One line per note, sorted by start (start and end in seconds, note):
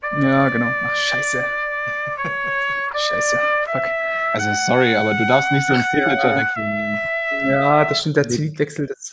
0.02 2.17 D5
2.17 2.90 C#5
2.93 3.66 D5
3.66 4.38 E5
4.38 6.55 F#5
6.55 8.01 E5